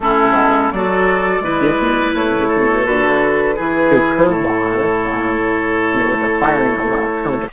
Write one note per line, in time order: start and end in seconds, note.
0.00 0.33 A3
0.00 0.74 C#4
0.00 0.73 E4
0.00 0.71 A4
0.33 0.69 G#3
0.71 1.39 F#3
0.71 1.42 F#4
0.71 1.43 A4
0.71 2.14 D5
1.39 2.11 G#3
1.39 2.83 E4
1.39 2.48 B4
2.14 2.86 A3
2.14 2.86 C#5
2.48 3.55 A4
2.83 3.58 D3
2.83 3.55 F#4
2.83 4.29 B4
3.55 4.26 E3
3.55 7.48 E4
3.55 4.27 G#4
4.26 6.04 A2
4.26 7.48 A4
4.26 7.48 C#5
6.09 7.48 A3